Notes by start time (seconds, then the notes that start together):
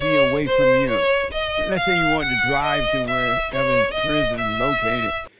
0.00 C#5
0.45 C5
0.87 C#5
1.31 D#5
1.76 F5
2.19 F#5
2.62 D#5
3.07 E5
3.52 C#5
3.91 D#5
4.37 E5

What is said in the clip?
he away from you? Let's say you want to drive to wherever his prison is located.